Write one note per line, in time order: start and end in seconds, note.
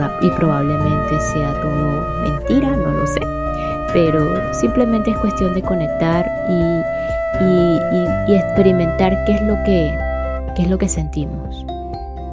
0.00 2.40 D#5
2.42 3.19 C#5
3.19 5.59 D#5
5.61 10.40 E5